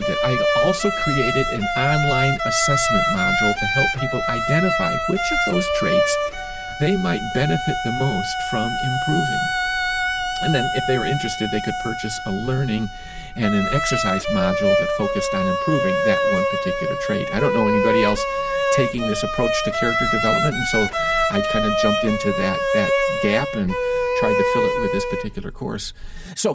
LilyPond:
\new Staff \with { instrumentName = "violin" } { \time 4/4 \tempo 4 = 76 d''4 e''4 f''4 e''4 | f''8 g''8 e''4. f''8 d''4 | fis''1~ | fis''1~ |
fis''4 e''4 d''4 cis''4~ | cis''2 b'4 cis''4 | dis''4 e''4 fis''8 e''8 dis''4 | cis''2 b'2 | }